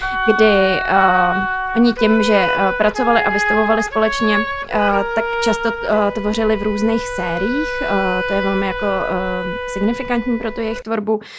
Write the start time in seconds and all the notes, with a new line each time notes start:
0.00 F#4
1.96 B4
2.94 G#4
3.91 C#5
4.69 B4
4.92 A#4
5.92 B4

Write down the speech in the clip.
Kdy Oni tím, že uh, pracovali a vystavovali společně, uh, tak často uh, tvořili v různých sériích. To je velmi jako signifikantní pro tu jejich tvorbu,